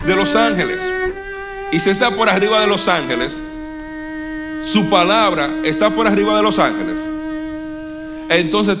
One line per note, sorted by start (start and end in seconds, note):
0.01 0.55 D4
0.55 1.10 F#4
1.10 2.17 G4
2.17 2.72 F#4
2.74 3.27 E4
3.27 8.73 D#4